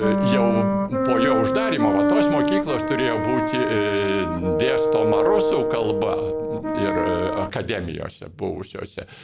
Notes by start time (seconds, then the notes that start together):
0.00 G3
0.91 C4
1.76 D4
2.66 D#4
4.40 D#3
6.62 D#4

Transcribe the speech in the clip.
jau po jo uždarimo, va tos mokyklos turėjo būti dėstoma rusų kalba ir akademijose buvusiose.